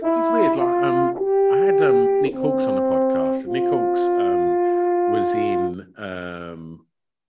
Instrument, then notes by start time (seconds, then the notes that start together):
horn
0.02 E4
0.57 F4
1.16 G4
2.31 C4
3.46 F4